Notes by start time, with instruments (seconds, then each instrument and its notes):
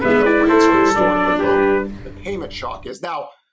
0.00 tuba G#3, viola B3, trumpet B4 E5
0.24 viola E4, trumpet D5
0.48 tuba A3, trumpet A4 C5
0.72 tuba G3
0.95 tuba F#3, viola D4, trumpet D5
1.38 tuba G3, trumpet G4 B4